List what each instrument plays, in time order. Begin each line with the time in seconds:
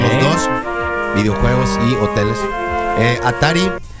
0.00 cello C4, saxophone D#4, trumpet G4, flute C5
0.31 trumpet A4
0.61 cello A#3, saxophone F4, trumpet A#4, flute D5
0.93 cello G#3
1.26 cello G3, saxophone A#4, trumpet C#5, flute D#5
1.87 cello G#3, saxophone G#4
2.21 trumpet C5
2.36 saxophone G4
2.50 cello A3, saxophone F4, flute F5
3.15 cello A#3, trumpet A#4, flute C#5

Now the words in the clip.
los dos, videojuegos y hoteles, eh, Atari